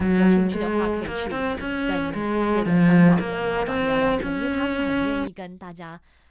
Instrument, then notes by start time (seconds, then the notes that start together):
cello
0.00 F#3
0.53 G#3
1.06 A#3
1.30 C4
1.60 C#4
2.13 G#3
2.65 F3
3.19 A#3
3.66 C4
4.22 C#4